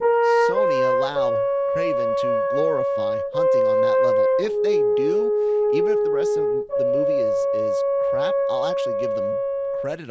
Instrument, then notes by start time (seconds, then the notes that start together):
horn
0.00 A#4
0.54 C5
1.13 C#5
3.33 C5
4.44 G#4
6.69 C#5